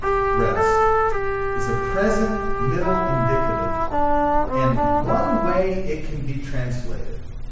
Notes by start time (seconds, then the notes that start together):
0.02 G4
0.55 A4
1.12 G4
2.81 E4
3.90 D4
4.48 C4
4.75 D4
5.07 E4